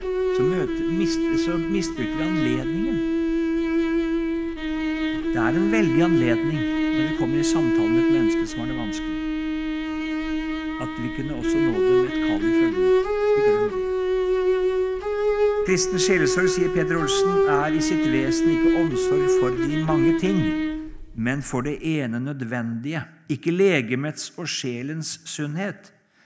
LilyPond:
\new Staff \with { instrumentName = "viola" } { \time 4/4 \tempo 4 = 92 fis'4 e'2 dis'4 | e'2. dis'4 | e'2 dis'4 e'4~ | e'4 dis'2.~ |
dis'4. e'8 fis'8 dis'8 e'8 fis'8 | gis'4 fis'2 gis'4 | fis'2 g'4 dis'4 | e'4 fis'4 e'16 dis'16 e'8 dis'4 | }